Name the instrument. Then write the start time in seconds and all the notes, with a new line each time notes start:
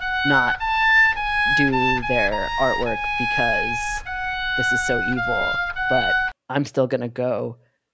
oboe
0.00 F#5
0.59 A5
1.15 G#5
1.71 A5
2.02 G#5
2.31 A#5
2.85 G#5
4.05 F#5
5.16 F5
5.75 F#5